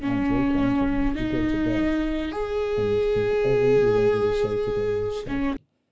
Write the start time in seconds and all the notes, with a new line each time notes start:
0.00 C#4
1.15 D#4
2.32 G#4
5.27 C#4